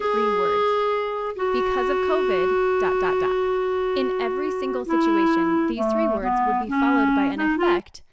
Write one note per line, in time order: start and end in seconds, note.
0.00 1.35 G#4
1.36 4.85 F#4
4.86 5.75 E4
5.75 6.20 A3
6.20 6.65 B3
6.67 7.34 C#4
7.34 7.57 D#4
7.57 7.79 F4